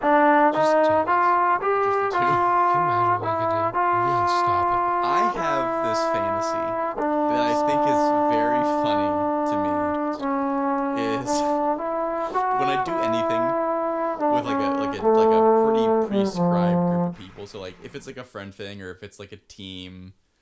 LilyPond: \new Staff \with { instrumentName = "trombone" } { \time 4/4 \tempo 4 = 112 d'4 dis'4 f'4 g'4 | f'2 e'4 f'4~ | f'2 e'2~ | e'4 d'2.~ |
d'2. cis'4~ | cis'4 d'4 e'4 fis'4 | e'2~ e'8 d'8 cis'4 | a2 g8 f4. | }